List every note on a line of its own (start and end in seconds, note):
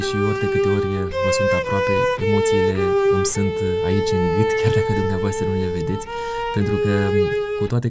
0.00 1.10 G4
1.11 1.63 C5
1.63 2.18 B4
2.19 2.74 A4
2.75 3.30 G4
3.33 6.05 A4
6.05 6.60 A#4
6.60 7.70 G#4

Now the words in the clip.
și ori de câte ori vă sunt aproape, emoțiile îmi sunt aici în gât, chiar dacă dumneavoastră nu le vedeți, pentru că cu toate